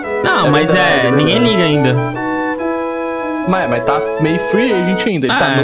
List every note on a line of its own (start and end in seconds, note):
0.00 0.46 G#3
0.00 0.45 B3
0.00 0.42 B4
0.00 0.23 E5
0.23 0.44 D5
0.45 0.88 A#3
0.45 1.30 F#4
0.45 0.88 C#5
0.45 0.86 C#5
0.86 1.27 B3
0.86 1.27 B4
0.86 1.30 D5
1.27 1.70 C#4
1.27 1.73 E4
1.27 2.12 A4
1.33 1.72 E5
1.71 2.13 D4
1.71 1.91 D4
1.71 1.93 F#5
1.91 2.12 E4
1.91 2.15 G5
2.13 2.55 D#4
2.13 2.57 F#4
2.13 3.40 B4
2.13 2.57 A5
2.57 4.67 E4
2.57 3.21 E4
2.57 3.85 G#5
3.21 3.41 D#4
3.41 3.62 C#4
3.41 4.26 C#5
3.66 3.83 B3
3.83 4.25 A3
3.83 4.06 F#5
4.06 4.16 G#5
4.16 4.24 A5
4.24 4.46 G#3
4.24 4.88 B4
4.24 4.66 G#5
4.46 4.68 A3
4.67 5.08 B3
4.67 5.08 D#4
4.67 5.08 F#5
4.88 5.08 A4